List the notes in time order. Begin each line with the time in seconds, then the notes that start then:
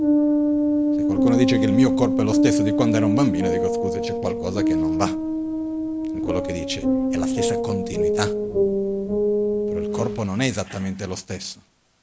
0.00 D4
1.15 C4
2.29 D4
3.39 A#3
4.54 D#4
6.25 C#4
6.82 C4
7.35 A#3
7.92 G#3
8.53 G3
9.07 G#3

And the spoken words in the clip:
Se qualcuno dice che il mio corpo è lo stesso di quando ero un bambino, dico scusi, c'è qualcosa che non va in quello che dice. È la stessa continuità. Però il corpo non è esattamente lo stesso.